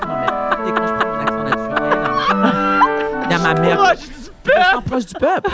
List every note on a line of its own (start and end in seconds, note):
0.00 0.56 G#3
0.00 0.55 B3
0.00 1.68 E4
0.00 0.30 E5
0.30 0.56 D5
0.55 2.23 A3
0.55 1.12 A3
0.55 1.68 C#5
1.15 1.70 A2
1.69 2.26 D3
1.69 2.26 F#4
1.69 2.25 D5
2.25 2.81 G3
2.25 2.54 G3
2.25 2.54 D4
2.25 2.81 B4
2.54 3.10 D4
2.54 3.10 G4
2.81 3.37 D3
2.81 3.37 A4
3.10 3.37 C4
3.10 3.35 F#4
3.35 3.94 E3
3.35 3.93 B3
3.35 3.91 E4
3.35 3.93 G4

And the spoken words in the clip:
Non, mais attendez, quand je prends mon accent naturel, hein, il y a ma mère. qui- Je me sens proche du peuple.